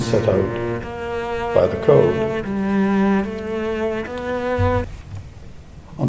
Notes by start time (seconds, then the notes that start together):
0.00 A#2
0.83 A#3
1.63 A3
2.44 G3
3.24 A3
4.06 B3